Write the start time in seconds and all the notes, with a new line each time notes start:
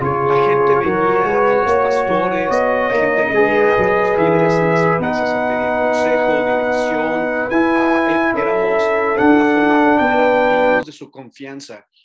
0.00 C#3 F4 G#4 C#5
0.84 F#3 F#4 A#4
1.23 G#3 B4
1.64 A#3 C#5
2.07 F#3
2.49 B3 D#5
2.90 A#3 D#4
3.30 G#3 G#4
3.37 B4
3.78 F#3
4.16 E3 E5
4.99 B3 D#4 F#5
7.49 E4 G#5
8.33 C#4 A4 E5
9.16 D4 F#5
9.98 B3 B4 G5